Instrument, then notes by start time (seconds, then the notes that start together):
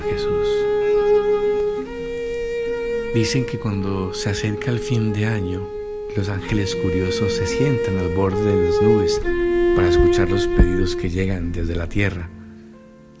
viola
0.00 G#4
1.85 A#4
3.67 G#4
6.44 A#4
8.29 G#4
9.22 F4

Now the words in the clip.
Jesús. Dicen que cuando se acerca el fin de año, los ángeles curiosos se sientan al borde de las nubes para escuchar los pedidos que llegan desde la tierra